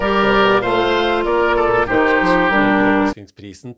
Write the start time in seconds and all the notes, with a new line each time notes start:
0.00 G3 G4 A#4 D5
0.61 A3 F4 C5 F5
1.24 A#3 A#4 D5
1.56 A4
1.86 D#3 D#4 G4 C5
2.21 F3
2.49 G3 D4 A#4